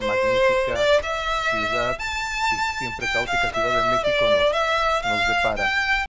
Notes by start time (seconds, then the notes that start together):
0.00 C5
0.75 D5
1.02 E5
1.98 A5
3.00 G5
3.26 F5
3.53 E5
4.03 D5
4.52 E5
5.02 F5
5.56 G5